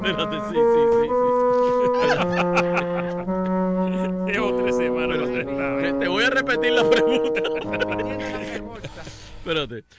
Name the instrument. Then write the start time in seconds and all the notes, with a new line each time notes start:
bassoon
0.00 G#3
0.53 A#3
1.06 B3
2.16 F3
3.25 F#3
4.33 B2
5.42 C#3
6.51 D#3
7.62 G#2